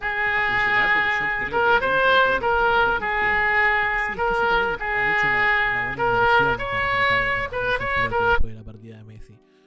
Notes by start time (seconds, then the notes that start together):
0.01 G#4
1.51 A#4
1.80 C5
2.41 A#4
3.00 G#4
4.17 A#4
4.79 G#4
5.97 A#4
6.58 C#5
7.52 B4
7.79 C#5
8.10 A#4